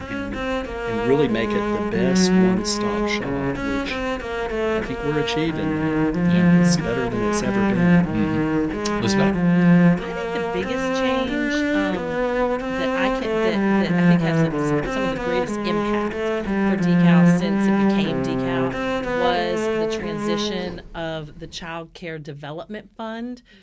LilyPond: \new Staff \with { instrumentName = "cello" } { \time 4/4 \tempo 4 = 93 cis'8 c'8 ais4 gis4 fis4 | gis4 cis8 cis'8 c'8 ais8 a8 ais8~ | ais8 dis4 f4 ais8 gis8 g8 | f8 dis4 gis8 g8 f4 ais8~ |
ais8 c'4 d'4 b4 c'8~ | c'8 a8 g8 f8 e8 d8 c'8 b8 | gis4 a8 g8 f4 g4 | c4 c'8 b8 a4 gis4 | }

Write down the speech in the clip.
and and really make it the best one-stop shop, which I think we're achieving now. Yeah, it's mm-hmm. better than it's ever been. Mm-hmm. Elizabeth, I think the biggest change um, that I can that that I think has some of the greatest impact for decal since it became decal was the transition of the child care development fund